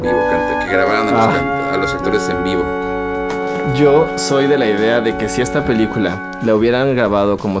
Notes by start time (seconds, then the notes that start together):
0.00 B3 D4 B4 G#5
0.67 C#4 G#4 F5
1.32 C#3
2.00 F#3 A4 F#5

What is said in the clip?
vivo, que grabaran a, los, ah. actores en vivo. Yo soy de la idea de que si esta película la hubieran grabado como